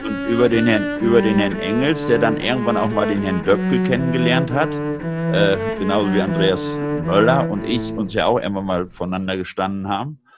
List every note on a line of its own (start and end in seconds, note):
0.00 0.51 C#4
0.51 1.00 D4
1.00 1.51 G3
1.53 1.88 A3
1.88 2.40 D3
2.45 2.91 G#3
2.91 3.16 A3
3.18 3.43 G#3
3.45 3.96 F#3
3.97 4.48 E3
4.48 4.99 D3
5.02 5.53 E3
5.53 5.77 A3
5.77 6.02 G#3
6.02 6.27 F#3
6.27 6.52 E3
6.52 7.03 D3
7.03 7.54 E3
7.55 8.06 A2